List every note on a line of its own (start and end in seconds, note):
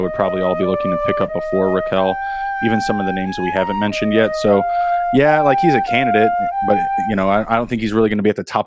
0.00 0.61 D#5
0.61 1.27 D5
1.27 1.92 D#5
1.95 3.24 G5
3.24 3.55 G#5
3.55 3.88 A#5
3.89 4.52 D#5
4.52 5.18 F5
5.24 5.86 G5
5.86 6.51 F5
6.51 7.16 G5